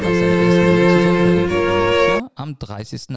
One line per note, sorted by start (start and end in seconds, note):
0.00 1.48 F3
0.00 2.20 F4
0.00 1.46 A4
0.00 1.47 C5
1.48 2.20 A#3
1.48 2.20 A#4
1.48 2.20 C#5